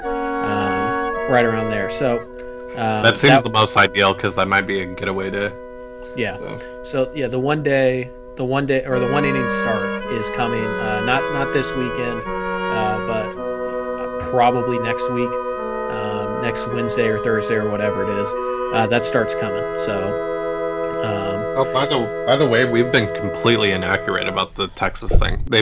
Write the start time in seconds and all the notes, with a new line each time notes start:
0.00 A#3 C#4 C#5 F#5
1.11 F#4 E5
2.23 B3 B4 D#5
8.89 G3 A#4 C#5
10.00 G#3 G#4 B4
10.56 F#3
11.10 E3 C#5
12.22 F#3 F#4 A#4
13.34 B2 B4 D#5
14.43 B3
15.57 A3
16.67 G#3 G#4
17.79 B3 A4
18.32 F#4
18.91 E3 G#4 E5